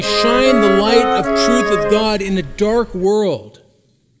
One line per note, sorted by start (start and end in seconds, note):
0.00 0.43 G#3
0.00 0.83 G#4
0.00 0.42 C5
0.00 0.41 D#5
0.43 0.83 C#4
0.43 0.83 C#5
0.43 0.84 E5
0.83 1.19 C4
0.83 1.24 A4
0.83 1.23 D#5
0.83 1.24 F#5
1.19 1.60 C#4
1.19 2.05 G#4
1.19 1.82 C#5
1.19 1.64 E5
1.64 2.04 G#3
1.64 2.04 D#5
1.82 2.03 C5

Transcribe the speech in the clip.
shine the light of truth of God in a dark world.